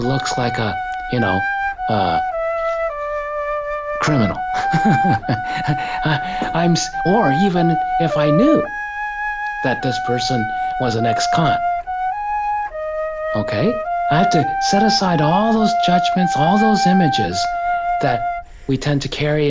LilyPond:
\new Staff \with { instrumentName = "flute" } { \time 4/4 \tempo 4 = 104 fis''2 g''4 fis''4 | e''4 d''2 e''8 fis''8 | g''4 fis''2. | g''4 fis''4 d''4 gis''4~ |
gis''4 fis''2 f''4~ | f''8 fis''8 gis''4 dis''2 | f''4 g''4 gis''4 f''4 | g''2 f''2 | }